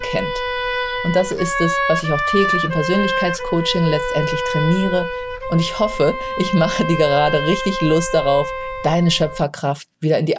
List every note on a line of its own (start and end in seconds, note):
0.00 1.34 B4
1.37 2.03 C#5
2.03 2.69 D5
2.69 3.37 C5
3.38 5.40 B4
5.41 9.43 C5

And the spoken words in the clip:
kennt. Und das ist es, was ich auch täglich im Persönlichkeitscoaching letztendlich trainiere. Und ich hoffe, ich mache dir gerade richtig Lust darauf, deine Schöpferkraft wieder in die